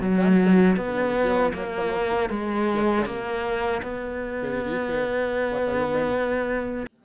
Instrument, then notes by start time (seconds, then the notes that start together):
cello
0.00 F#3
0.76 B3
1.53 A#3
2.29 G#3
3.05 A#3
3.82 B3